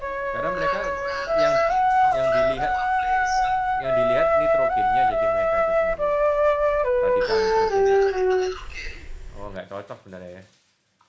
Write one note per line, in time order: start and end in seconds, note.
0.00 1.27 C#5
1.27 1.69 E5
1.69 2.12 F#5
2.12 2.54 E5
2.56 3.83 F#5
3.83 4.69 E5
4.69 5.10 F#5
5.10 5.96 E5
5.98 6.83 D5
6.84 7.26 B4
7.28 7.69 A4
7.69 8.10 G4
8.10 8.53 F#4